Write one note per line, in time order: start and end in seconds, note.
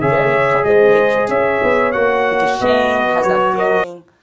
0.00 0.64 C#3
0.00 1.93 G#4
0.00 0.65 C#5
0.00 0.64 E5
0.64 1.28 G#3
0.64 1.29 C5
0.64 1.28 D#5
1.28 1.60 C#4
1.28 2.58 C#5
1.28 1.92 E5
1.62 1.95 B3
1.92 2.59 A#3
1.92 3.84 F#4
1.92 2.56 F#5
2.58 3.24 B3
2.58 3.54 B4
2.58 3.22 D#5
3.22 3.84 F#3
3.22 3.55 C#5
3.54 3.84 A#4
3.54 3.84 D#5